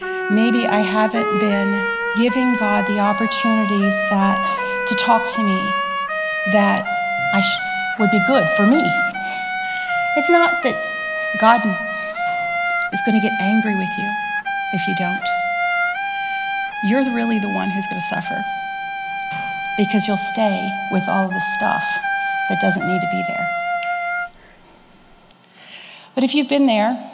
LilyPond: \new Staff \with { instrumentName = "trumpet" } { \time 4/4 \tempo 4 = 79 fis'4. gis'8 ais'4 b'4 | cis''4 dis''8 cis''8 b'4 cis''4 | dis''4 f''4 fis''8 f''8 dis''8 f''8 | fis''4 f''4 dis''2 |
f''4 g''4 gis''4 g''4 | f''4 g''4 gis''2 | g''1 | gis''4 g''4 f''2 | }